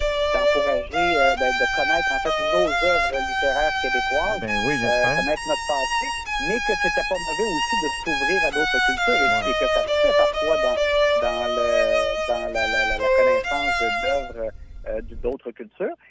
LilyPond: \new Staff \with { instrumentName = "violin" } { \time 4/4 \tempo 4 = 134 d''2 f''4 g''4~ | g''4 dis''4 f''4 g''4~ | g''2 gis''2 | ais''2 gis''2 |
ais''2 gis''4 fis''4 | f''4 dis''4 d''4 dis''4 | d''4 dis''2. | g''4 c''4 f''2 | }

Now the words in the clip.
d'encourager, euh, ben, de connaître en fait nos œuvres littéraires québécoises, ben oui, j'espère. Euh, connaître notre passé, mais que c'était pas mauvais aussi de s'ouvrir à d'autres cultures et, que ça se fait parfois dans dans le dans la, la, la connaissance d'œuvres euh, d'autres cultures.